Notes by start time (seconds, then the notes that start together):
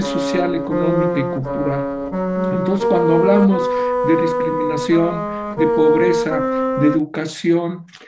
0.00 C#3
0.69 F3
1.43 C#3
2.11 F#3
2.78 A#3
3.49 B3
4.89 G#3
5.56 A#3
6.29 C4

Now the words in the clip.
social, económica y cultural. Mm. Entonces, cuando hablamos de discriminación, de pobreza, de educación,